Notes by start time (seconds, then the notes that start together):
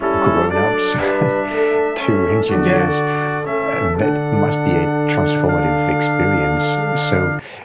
0.00 G3 C#4 E4 A4
0.48 F#3 D4 A4 D5
0.98 G3 B4 E5
1.49 A3 A4
1.97 C#4
2.48 D3 F#4 D5
3.44 A3 C#4 E5
3.96 D3 D4 F#5
5.47 F5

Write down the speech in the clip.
grown ups, to engineers. Yeah. Uh, that must be a transformative experience. So,